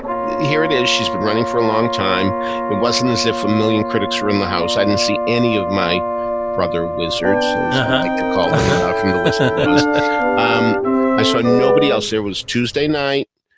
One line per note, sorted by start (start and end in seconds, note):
0.00 7.20 A#3
0.00 4.52 C#5
0.00 7.22 A#5
0.06 7.22 F4
4.56 7.83 D5
7.21 7.82 B3
7.21 7.80 D4
7.21 9.63 G5
7.80 8.42 C4
7.80 8.40 D#4
7.80 8.13 C5
8.14 8.43 A#4
8.42 9.62 C#4
8.42 9.63 E4
8.42 10.23 A4
9.63 10.19 D4
9.63 10.83 D4
9.63 10.83 F5
10.19 10.79 B3
10.19 11.13 G4
10.83 11.41 C4
10.83 11.45 C4
10.83 11.43 E5
11.15 11.43 A4
11.41 12.05 G#3
11.41 12.01 B3
11.41 12.03 B4
11.41 12.03 D5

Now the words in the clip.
here it is. She's been running for a long time. It wasn't as if a million critics were in the house. I didn't see any of my brother wizards, as Uh-huh. I like to call them, uh, from the Wizard of Oz. Um, I saw nobody else. There was Tuesday night.